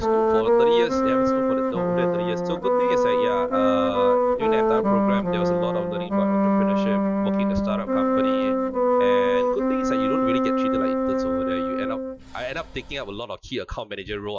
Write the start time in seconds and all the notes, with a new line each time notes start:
0.00 A3
0.44 A#3
0.87 C4
1.73 F3
2.61 B3
3.49 C4
3.92 B3
4.39 A3
4.82 G3
5.23 F3
6.09 G3
7.85 C4
8.72 B3
9.56 C4